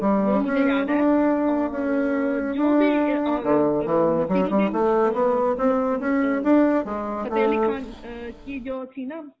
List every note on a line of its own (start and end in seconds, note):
0.00 0.43 G3
0.44 0.86 C#4
0.86 1.71 D4
1.71 2.56 C#4
2.56 3.42 D4
3.43 3.85 D3
3.85 4.28 E3
4.28 4.49 F#3
4.49 4.70 G3
4.72 5.13 A3
5.13 5.56 B3
5.57 5.99 C4
5.99 6.42 C#4
6.43 6.84 D4
6.84 7.27 G#3
7.29 7.72 A3